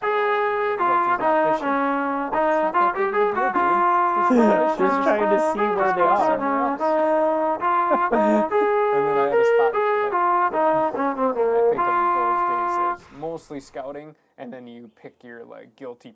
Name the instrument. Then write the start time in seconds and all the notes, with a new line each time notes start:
trombone
0.02 G#4
0.78 F4
1.20 D#4
1.61 C#4
2.33 D#4
2.73 F4
2.94 G4
3.13 G#4
3.35 F#4
3.54 F4
4.37 D#4
4.77 C#4
5.19 D#4
5.57 G#4
5.78 F#4
5.98 F4
6.20 D#4
6.38 C#4
6.79 D#4
7.60 F4
8.13 D#4
8.50 G#4
9.31 A#4
9.73 G#4
10.11 F4
10.52 D#4
10.95 C#4
11.16 C4
11.34 A#3
11.77 F4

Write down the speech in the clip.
like, well, where am I gonna go if there's not fish here? Like, it's not that big of a deal, dude. There's no fish. here, Just trying to see where just they go are. Somewhere else. and then I had a spot like I think of those days as mostly scouting, and then you pick your like guilty